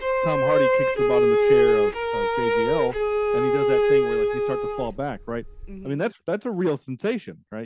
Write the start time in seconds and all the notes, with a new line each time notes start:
0.00 C5
0.95 G#4
1.94 A#4
2.93 G#4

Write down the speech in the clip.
Tom Hardy kicks the bottom of the chair of of JGL, and he does that thing where like you start to fall back, right? Mhm. I mean, that's that's a real sensation, right?